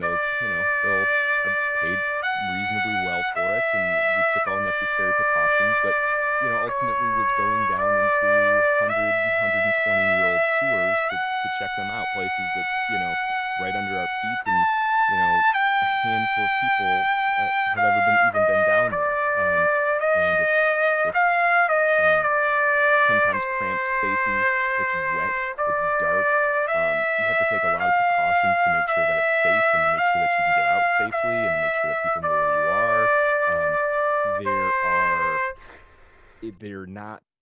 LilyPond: \new Staff \with { instrumentName = "trumpet" } { \time 4/4 \tempo 4 = 54 d''2 fis''4 e''4 | d''2 cis''4 d''4 | e''2 fis''2~ | fis''4 a''4 g''2 |
f''8 dis''8 d''4 dis''4 f''8 dis''8 | d''4 c''2 d''4 | e''4 f''4 e''4 f''4 | e''4 d''2 c''4 | }